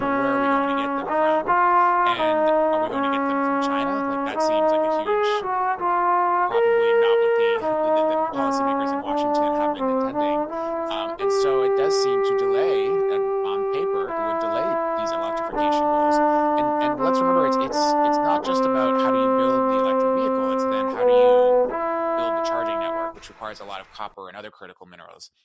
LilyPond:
\new Staff \with { instrumentName = "trombone" } { \time 4/4 \tempo 4 = 83 cis'4. dis'8 f'4 dis'4 | cis'2 dis'4 gis'8 fis'8 | f'4 ais'4. dis'4 cis'8~ | cis'8 d'4 c'8 d'8 e'4 g'8~ |
g'2.~ g'8 e'8~ | e'4. d'2 c'8~ | c'8 d'4 c'2~ c'8~ | c'4 b4 e'2 | }